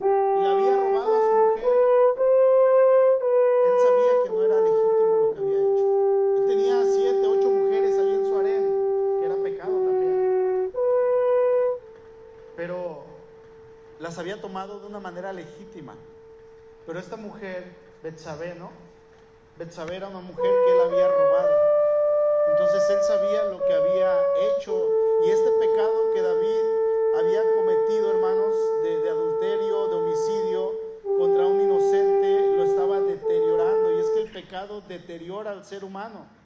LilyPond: \new Staff \with { instrumentName = "horn" } { \time 4/4 \tempo 4 = 56 g'4 a'8 b'8 c''4 b'4 | a'4 g'2.~ | g'4 fis'4 b'4 a'4~ | a'1~ |
a'2. b'8 cis''8 | d''2 cis''4 a'4~ | a'1~ | a'4 g'2 a'4 | }